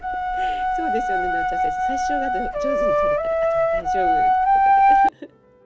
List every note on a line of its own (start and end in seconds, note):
0.00 2.54 F#5
2.54 3.17 D5
3.17 3.81 E5
3.82 4.45 F#5
4.45 5.09 G5